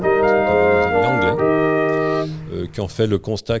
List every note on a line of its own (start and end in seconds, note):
0.00 0.47 G3
0.00 0.92 D#4
0.00 0.44 A#4
0.00 0.22 D#5
0.22 1.36 F5
0.44 0.90 G#3
0.44 0.89 C5
0.90 1.35 A#3
0.90 1.37 D4
0.90 2.30 A#4
1.37 2.29 D#3
1.37 2.28 G4
1.37 2.28 D#5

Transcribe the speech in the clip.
Je pense notamment à nos amis anglais. Euh, qui ont fait le constat